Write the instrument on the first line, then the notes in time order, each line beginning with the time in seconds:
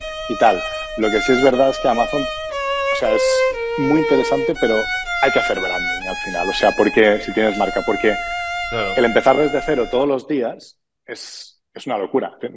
violin
0.00 D#5
1.01 F5
1.52 D#5
2.51 C#5
3.03 C5
3.52 A#4
4.55 F#5
5.05 F5
5.53 F#5
6.00 G#5
7.03 F5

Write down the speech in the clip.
y tal. Lo que sí es verdad es que Amazon, o sea, es muy interesante, pero hay que hacer branding al final. O sea, porque si tienes marca, porque el empezar desde cero todos los días es, es una locura.